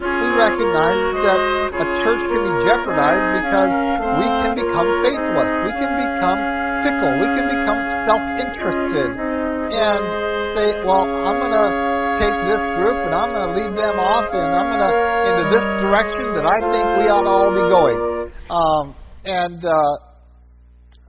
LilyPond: <<
  \new Staff \with { instrumentName = "flute" } { \time 4/4 \tempo 4 = 105 cis''2 dis''4 cis''4~ | cis''4 dis''4 f''2 | cis''4 dis''4 f''2~ | f''2. dis''8 cis''8 |
dis''2. f''4~ | f''1 | dis''4 f''2 dis''4~ | dis''4 f''4 d''2 | }
  \new Staff \with { instrumentName = "oboe" } { \time 4/4 gis'4 ais'4 c''4 gis'4 | ais'4 gis'4. ais'8 c''4 | ais'4 gis'2.~ | gis'1~ |
gis'4 c''2 cis''4~ | cis''1 | c''4 cis''2.~ | cis''4 c''4 ais'2 | }
  \new Staff \with { instrumentName = "clarinet" } { \time 4/4 f'4. fis'4. f'4~ | f'4 dis'4 cis'4 c'4 | f'4 dis'4 cis'2~ | cis'2. f'4 |
dis'4 gis'2.~ | gis'1~ | gis'2 ais'2 | gis'4 f'2. | }
  \new Staff \with { instrumentName = "bassoon" } { \time 4/4 cis'8 c'8 ais4 gis4 cis4 | ais4 c'4 cis'4 a4 | ais4 c'4 cis'2 | cis2. cis'4 |
c'4 gis2 cis'4~ | cis'1 | gis4 cis'4 ais4 g4 | gis4 a4 ais2 | }
>>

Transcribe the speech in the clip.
We recognize that a church can be jeopardized because we can become faithless. We can become fickle. We can become self-interested and say, "Well, I'm going to take this group and I'm going to lead them off and I'm going to into this direction that I think we ought to all be going." Um, and uh,